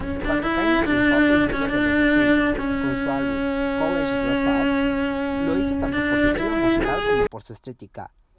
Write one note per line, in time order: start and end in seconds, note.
0.00 0.21 C#4
0.24 0.42 D4
0.42 0.85 E4
0.85 1.49 D4
1.52 1.69 C#4
1.69 2.54 D4
2.57 5.92 C#4
5.92 6.35 D4
6.37 6.80 E4
6.84 7.26 G#4